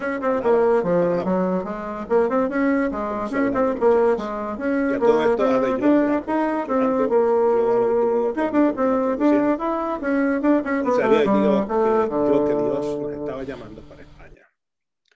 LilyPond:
\new Staff \with { instrumentName = "bassoon" } { \time 4/4 \tempo 4 = 144 cis'8 c'8 ais4 f4 fis4 | gis4 ais8 c'8 cis'4 gis4 | cis'8 c'8 ais4 gis4 cis'4 | ais4 c'4 d'4 dis'4 |
c'4 ais2. | dis'8 d'8 c'4 d'4 e'4 | cis'4 d'8 cis'8 b8 a8 g4 | a4 d2. | }